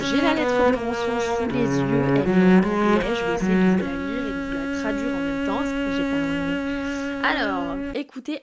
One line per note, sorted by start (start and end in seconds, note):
0.00 0.37 C#4
0.37 0.74 B3
0.74 1.49 A#3
1.50 2.25 C#3
2.25 2.63 F#3
2.63 3.01 G#3
3.01 3.39 A#3
3.41 3.79 F#3
3.80 7.94 C#4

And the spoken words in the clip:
J'ai la lettre de rançon sous les yeux. Elle est en anglais. Je vais essayer de vous la lire et de vous la traduire en même temps, parce que j'ai pas anglais. Alors, écoutez